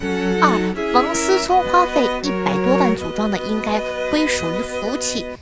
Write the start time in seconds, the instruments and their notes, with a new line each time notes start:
0.00 cello F#3, viola C#4, violin A4 F#5
0.37 viola D#4
0.73 cello C#4, viola E4, violin G#4 E5
1.09 violin A#4
1.48 cello B3, viola F#4, violin B4 D#5
2.22 cello F#3, violin A#4 C#5
2.97 cello B3, violin B4 D#5